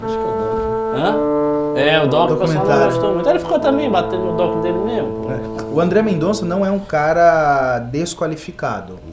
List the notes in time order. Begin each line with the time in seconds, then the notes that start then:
0.00 A3
1.01 D3
2.02 B2
2.53 E3
3.57 A2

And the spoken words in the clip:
Acho que é o Doc. Hã? É, o Doc o pessoal não gostou muito. Ele ficou também batendo no Doc dele mesmo, pô. É. O André Mendonça não é um cara desqualificado.